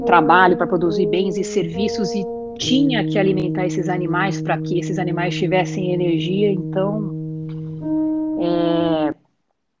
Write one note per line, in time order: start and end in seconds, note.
0.00 0.85 A#3
0.85 1.72 G#3
1.74 2.60 A#3
2.62 7.81 D#3
7.81 9.11 D#4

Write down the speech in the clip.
trabalho, para produzir bens e serviços e tinha que alimentar esses animais para que esses animais tivessem energia. Então, é,